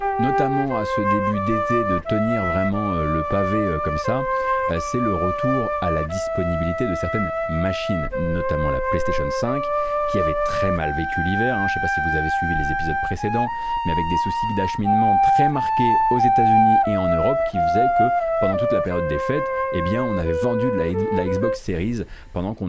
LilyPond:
\new Staff \with { instrumentName = "flute" } { \time 4/4 \tempo 4 = 89 g'4 c''4 d''4 e''4 | d''2 c''4 d''4~ | d''4 e''2. | c''2 d''2 |
g''2.~ g''8 gis''8 | ais''2 g''4 a''4 | g''4 e''4 f''4 e''8 d''8 | c''2 b'4 a'8 b'16 c''16 | }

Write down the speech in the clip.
notamment à ce début d'été de tenir vraiment euh, le pavé euh, comme ça, euh, c'est le retour à la disponibilité de certaines machines, notamment la PlayStation 5, qui avait très mal vécu l'hiver. Hein. Je ne sais pas si vous avez suivi les épisodes précédents, mais avec des soucis d'acheminement très marqués aux États-Unis et en Europe, qui faisaient que pendant toute la période des fêtes, eh bien, on avait vendu de la, Xbox Series pendant qu'on